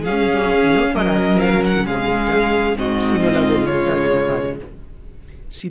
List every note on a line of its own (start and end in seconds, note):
0.00 2.75 C#4
0.00 0.95 C#4
0.00 0.91 G#4
0.00 0.95 F5
0.94 1.85 F#3
0.94 1.85 A#4
0.94 1.40 D#5
1.40 1.62 F5
1.65 1.86 F#5
1.85 2.75 G#3
1.85 2.77 G#4
1.85 2.77 F5
2.75 3.66 G#2
2.75 3.66 C4
2.75 3.20 F#4
2.75 3.66 D#5
3.20 4.56 F4
3.66 4.59 C#3
3.66 4.60 G#3
3.66 4.57 C#5